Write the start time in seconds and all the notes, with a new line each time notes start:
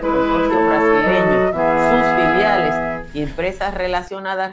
0.00 G#3 E4 B4
0.48 A3 A4 C#5
1.01 F#3 F#4 D#5
1.51 E3 B3 G#4 E5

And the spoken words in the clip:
el consorcio brasileño, sus filiales y empresas relacionadas